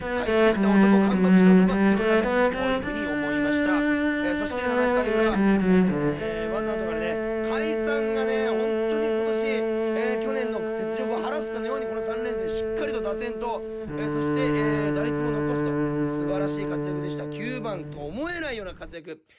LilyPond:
\new Staff \with { instrumentName = "cello" } { \time 4/4 \tempo 4 = 107 b8 a8 g4 fis4 g8 a8 | b8 c'8 d'2. | b4 a8 g8 fis8 d8 a4~ | a1~ |
a1~ | a1~ | a8. d2.~ d16~ | d1 | }